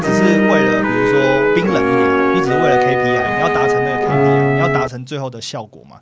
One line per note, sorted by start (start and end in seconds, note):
0.00 0.82 G3
0.00 1.62 D#4
0.00 0.82 A#4
0.00 0.83 D#5
0.82 1.64 G#3
0.82 1.65 G#4
0.82 1.64 B4
1.65 2.45 A#3
1.65 2.45 C#4
1.65 3.24 F#4
1.65 2.46 C#5
2.45 3.26 B3
2.45 4.88 B3
2.45 4.09 D#5
3.24 4.07 G#3
3.24 4.86 G#4
4.07 4.88 C#3
4.07 4.88 E5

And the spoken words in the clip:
只是为了比如说冰冷一点好，你只是为了 KPI，你要达成那个 KPI，你要达成最后的效果嘛。